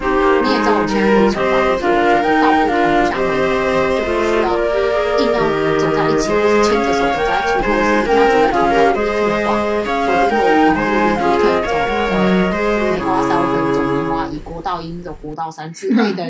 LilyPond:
<<
  \new Staff \with { instrumentName = "flute" } { \time 4/4 \tempo 4 = 134 c''2 ais'4 dis''4 | f''4 g''4 f''4 dis''4~ | dis''2 d''2 | dis''2. f''4 |
g''4 gis''4 g''4 f''4 | dis''2 f''4 g''4 | gis''4 f''8 dis''8 f''8 fis''8 dis''4~ | dis''4 cis''2. | }
  \new Staff \with { instrumentName = "viola" } { \time 4/4 g'4 gis'4 ais'4 c''4 | ais'2. c''4~ | c''2 ais'2~ | ais'2 c''4 cis''4~ |
cis''4 c''4 ais'4 gis'8 ais'8 | c''2 cis''8 c''8 ais'4 | c''4 gis'4 cis''2 | c''4 gis'2. | }
  \new Staff \with { instrumentName = "clarinet" } { \time 4/4 dis'2~ dis'8 f'8 g'4 | f'4 dis'4 f'4 g'4~ | g'4 f'4. g'8 gis'4 | g'2 gis'2 |
ais'4 dis'4 cis'8 dis'8 f'8 g'8 | gis'2. dis'4~ | dis'4 f'4 ais'2 | gis'8 fis'8 e'2. | }
  \new Staff \with { instrumentName = "cello" } { \time 4/4 c'8 ais8 gis4 g4 c'4 | d'4 dis'4 d'4 c'4~ | c'4 a4 ais2 | dis2 gis4 cis'4 |
ais4 gis4 ais8 c'8 cis'4 | gis2 cis'4 dis'4 | gis4 cis'8 c'8 ais8 gis8 fis4 | gis4 cis2. | }
>>